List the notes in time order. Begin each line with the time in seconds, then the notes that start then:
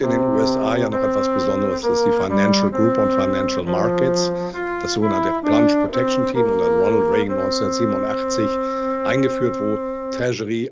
0.01 C3
0.90 C4
1.81 A#3
2.29 G3
2.71 C4
3.65 F3
4.52 F4
5.01 E4
5.43 D4
5.92 C4
6.34 A#3
7.28 C4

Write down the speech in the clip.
in den USA ja noch etwas Besonderes, das ist die Financial Group und Financial Markets, das sogenannte Plunge Protection Team unter Ronald Reagan 1987 eingeführt, wo Treasury,